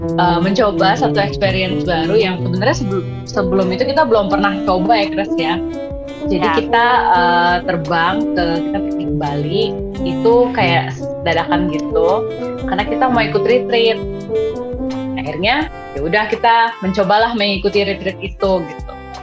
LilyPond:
\new Staff \with { instrumentName = "tuba" } { \time 4/4 \tempo 4 = 126 e4 fis8 e8 d8 cis8 b,8 d8 | e8 fis8 b,2 b4 | cis'4 d'4 dis'4 e'4 | cis'4 d'4 ais4 b4 |
cis'4 d'2 d4 | g4 c'4~ c'16 c8. cis'4 | d'4 a4 b8 c'8 d'8 d8 | g2 a8 b8 c'4 | }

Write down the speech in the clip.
uh, mencoba satu experience baru yang sebenarnya sebelum sebelum itu kita belum pernah coba ya Chris ya. Jadi ya. kita uh, terbang ke kita pergi ke Bali itu kayak dadakan gitu karena kita mau ikut retreat. Akhirnya ya udah kita mencobalah mengikuti retreat itu gitu.